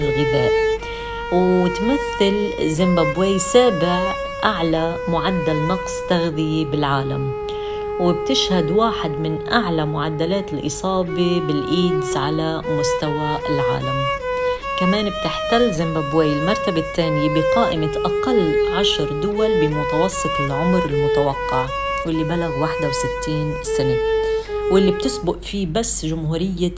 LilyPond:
\new Staff \with { instrumentName = "violin" } { \time 4/4 \tempo 4 = 76 a'4 ais'2~ ais'8 c''8 | cis''2 b'2 | gis'1~ | gis'2 fis'2 |
b'8 ais'8 b'8 cis''8 b'8 cis''8 dis''4 | cis''4. c''4 gis'4.~ | gis'8 a'8 b'8 cis''8 b'8 a'8 b'8 cis''8 | b'2 a'4 gis'4 | }